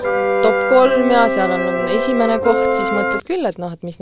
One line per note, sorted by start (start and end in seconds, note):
0.00 0.82 G3
0.00 2.42 G4
0.00 0.80 B4
0.00 0.81 F5
0.81 1.78 C4
0.81 3.20 C5
0.81 2.41 E5
1.78 2.38 B3
2.41 3.20 A3
2.41 3.20 C4
2.41 3.20 F5